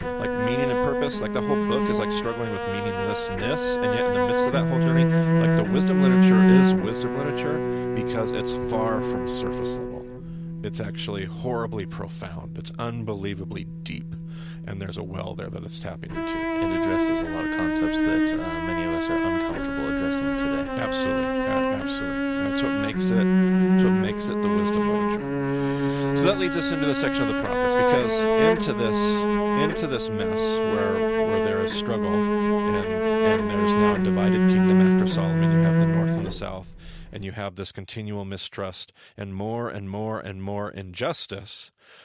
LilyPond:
\new Staff \with { instrumentName = "cello" } { \time 4/4 \tempo 4 = 53 b4 gis4 ais4 b4 | e4 fis4 b,2~ | b,4 e2.~ | e2~ e16 e'4 dis'8.~ |
dis'16 e'4 cis'4 c'4 cis'8.~ | cis'16 fis4 gis4 cis4 cis'8.~ | cis'16 b8 a8 gis4 a4.~ a16 | gis4 a8 gis8 fis4 e4 | }